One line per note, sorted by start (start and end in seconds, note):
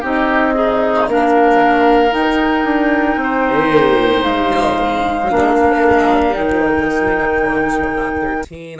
0.00 1.07 C4
0.00 0.54 D#4
0.00 0.53 G4
0.00 1.08 D#5
0.54 1.09 D#4
0.54 1.07 G#4
1.07 2.12 A#3
1.07 2.09 D4
1.07 3.20 A#4
1.07 2.13 F5
2.09 5.25 D#4
2.09 2.64 D#4
2.09 4.23 G5
2.64 3.16 D4
3.16 3.68 C4
3.23 5.32 C5
3.69 4.21 A#3
4.23 5.30 G#3
4.23 6.33 F5
5.29 6.35 A#3
5.29 6.33 D4
5.29 8.45 A#4
6.33 8.45 D#3
6.33 8.44 D#4
6.33 8.43 G5